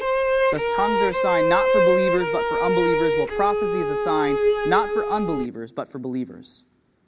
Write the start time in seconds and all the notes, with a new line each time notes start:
0.00 C5
0.57 A#4
1.12 C5
2.18 A#4
3.29 G#4